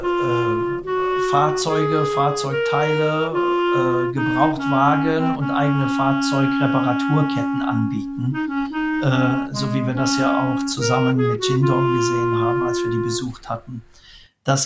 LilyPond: \new Staff \with { instrumentName = "clarinet" } { \time 4/4 \tempo 4 = 145 f'2 fis'2 | gis'2 ais'2 | f'2 dis'4 cis'4~ | cis'8 c'8 cis'2.~ |
cis'1 | dis'8 cis'8 dis'4 cis'4 gis4 | cis'2 ais'4 gis'8 fis'8 | f'1 | }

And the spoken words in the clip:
äh, Fahrzeuge, Fahrzeugteile, äh, Gebrauchtwagen und eigene Fahrzeugreparaturketten anbieten. Äh, so wie wir das ja auch zusammen mit Jindong gesehen haben, als wir die besucht hatten. Das